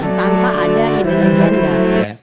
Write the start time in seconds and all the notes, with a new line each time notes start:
0.00 F#3 A3 A4 D5
0.53 D3 F#4
1.02 E3 G3 E4 C5
1.53 F#3 A3